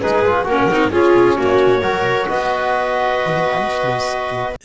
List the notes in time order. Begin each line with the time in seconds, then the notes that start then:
0.00 G#3 D#4 G#4 B4
0.25 F4
0.44 A#3 C#4 F#4 A#4
0.70 C4 D#4
0.90 C#4 F4 G#4
1.36 A#3 F#4 C#5
1.80 F#3 F#4 A#4
2.28 B3 B4 D#5